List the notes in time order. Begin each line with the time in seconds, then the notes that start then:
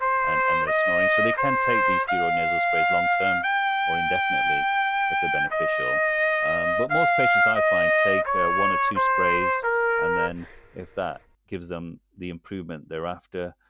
0.00 C5
0.66 D#5
1.37 C5
2.07 F5
3.43 G5
5.50 D#5
6.89 F5
7.55 D#5
8.25 C#5
8.95 C5
9.63 A#4